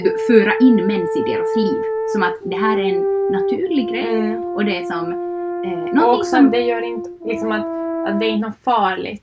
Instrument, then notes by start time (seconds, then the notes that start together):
horn
0.00 A4
2.41 G4
3.61 F4
7.20 E4